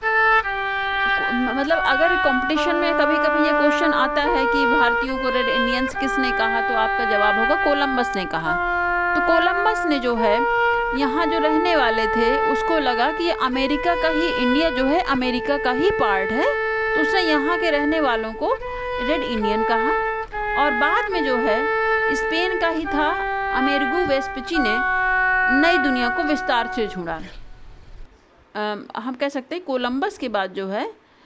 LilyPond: \new Staff \with { instrumentName = "oboe" } { \time 4/4 \tempo 4 = 71 a'8 g'4. fis'4 d'4~ | d'4 ais'4 c''4 g'4~ | g'2 f'2 | ais'4 a'2. |
b'2 a'2~ | a'2 b'4 a'4 | gis'4 a'2 g'4~ | g'4 fis'2. | }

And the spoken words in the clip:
मतलब अगर कंपटीशन में कभी कभी ये क्वेश्चन आता है कि भारतीयों को रेड इंडियंस किसने कहा तो आपका जवाब होगा कोलंबस ने कहा। तो कोलंबस ने जो है यहाँ जो रहने वाले थे, उसको लगा कि अमेरिका का ही, इंडिया जो है, अमेरिका का ही पार्ट है। तो उसने यहाँ के रहने वालों को रेड इंडियन कहा। और बाद में जो है स्पेन का ही था अमेरिगू वेस्पिची ने नई दुनिया को विस्तार से छूड़ा हम कह सकते हैं कोलंबस के बाद जो है